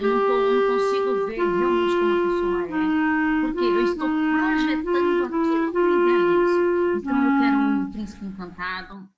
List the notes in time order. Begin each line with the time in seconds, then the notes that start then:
0.00 G4
1.36 F4
2.68 D#4
3.53 F4
3.95 D#4
4.83 F4
5.28 E4
5.71 F4
7.02 C#4